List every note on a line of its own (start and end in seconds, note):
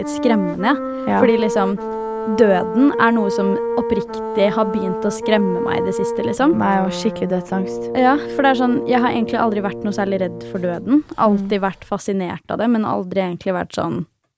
0.00 0.56 D4
0.56 1.14 C4
1.15 1.73 A#3
1.75 2.90 A3
2.90 4.05 A#3
4.06 5.20 A3
5.20 6.35 A#3
6.38 7.47 F3
7.47 10.94 A#2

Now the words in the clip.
litt skremmende, ja. Fordi liksom Døden er noe som oppriktig har begynt å skremme meg i det siste, liksom. er jo skikkelig dødsangst. Ja, for det er sånn Jeg har egentlig aldri vært noe særlig redd for døden. Alltid vært fascinert av det, men aldri egentlig vært sånn